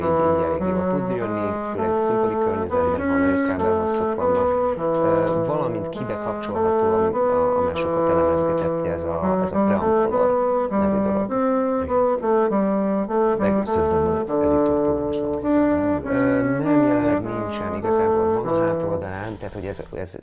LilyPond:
\new Staff \with { instrumentName = "bassoon" } { \time 4/4 \tempo 4 = 101 e4 fis4 gis4 a4~ | a8 b8 cis'4 a4 b4 | e2 gis4 a4 | b4 e2~ e8 fis8 |
g8 a8 b4 g4 c'4 | b8 a8 g4 a8 g8 a4 | d2 d'4 cis'4 | d'4 gis4 a4 e4 | }